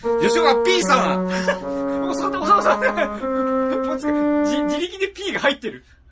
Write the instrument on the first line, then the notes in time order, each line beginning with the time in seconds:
bassoon
0.03 A#3
0.80 F#3
1.60 C#3
2.41 G#3
3.19 C4
4.01 D4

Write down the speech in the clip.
吉岡 P さん、お、そおそうそう。もうつか、じ、自力で P が入ってる。